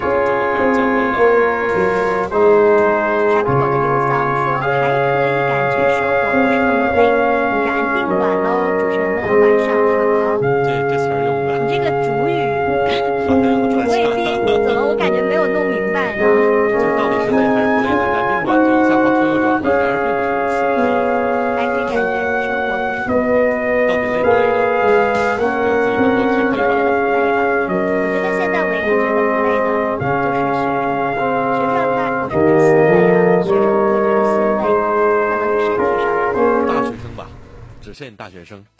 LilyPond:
<<
  \new Staff \with { instrumentName = "trumpet" } { \time 4/4 \tempo 4 = 52 cis''2 c''4 cis''4 | f''2. dis''4~ | dis''4 f''2.~ | f''4 dis''2 gis''4 |
fis''4 f''2 fis''4 | dis''4 f''4 fis''4 f''4 | dis''2 f''2 | dis''4 cis''4 c''4 ais'8 c''16 cis''16 | }
  \new Staff \with { instrumentName = "horn" } { \time 4/4 gis'4 ais'4 gis'2 | cis''2~ cis''8 gis'8 ais'4 | gis'1 | ais'2 gis'2 |
c''4 cis''2. | b'2 ais'4 gis'4 | ais'4 gis'2. | g'8 a'8 ais'4 gis'2 | }
  \new Staff \with { instrumentName = "trombone" } { \time 4/4 f'2 dis'4 f'4 | gis'2 cis'2 | c'4 cis'2.~ | cis'2 c'8 cis'8 dis'8 f'8 |
fis'4 gis'2 fis'4~ | fis'4 gis'4 cis'2~ | cis'4 c'4 cis'4 c'4 | ais4 dis'2 f'8 cis'8 | }
  \new Staff \with { instrumentName = "tuba" } { \time 4/4 cis'8 c'8 ais8 fis8 gis4 cis4~ | cis4 cis'8 c'8 ais8 gis8 fis4 | gis4 cis2 cis'8 c'8 | ais8 gis8 fis4 gis8 ais8 c'8 cis'8 |
dis'4 cis'4 b4 ais4 | b4 ais8 gis8 ais8 c'8 cis'4 | fis4 gis4 cis2 | dis8 f8 g4 gis4 cis'8 ais8 | }
>>